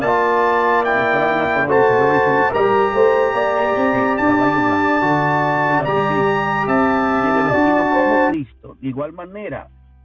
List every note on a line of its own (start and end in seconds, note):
0.00 1.67 A#3
0.00 0.86 F4
0.00 1.67 D5
0.00 0.84 A5
0.84 1.68 E4
0.84 1.67 G5
1.67 2.50 A3
1.67 2.51 F#4
1.67 2.50 C5
1.67 2.53 A5
2.50 2.93 G3
2.50 5.01 G4
2.50 2.92 A#4
2.50 4.16 A#5
2.93 3.34 A3
2.93 3.34 C5
3.34 3.75 A#3
3.34 6.67 D5
3.76 4.18 C4
4.16 5.01 D4
4.16 5.83 A5
5.01 5.85 D3
5.01 5.84 F#4
5.84 6.67 G3
5.84 7.52 G4
5.84 6.67 A#5
6.67 7.50 C4
6.67 7.49 E5
6.67 8.34 A5
7.49 8.34 D4
7.49 8.34 F#4
7.49 7.91 D5
7.92 8.34 C5